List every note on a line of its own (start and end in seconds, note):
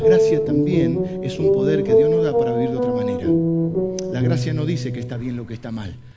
0.00 0.46 A3
0.47 0.70 D3
0.72 0.93 E3
0.93 1.39 F#3
1.40 1.86 G3
1.88 2.31 A3
2.31 2.75 A#3
2.75 3.21 B3
3.24 3.70 E3
3.73 4.19 F#3
4.19 5.11 B2